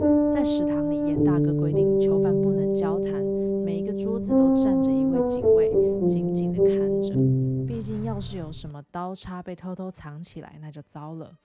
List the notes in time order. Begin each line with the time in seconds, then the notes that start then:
0.00 D4
1.16 D3
1.72 G3
4.29 C4
5.13 B3
5.42 A3
5.72 G3
6.00 F3
6.56 G3
7.13 C3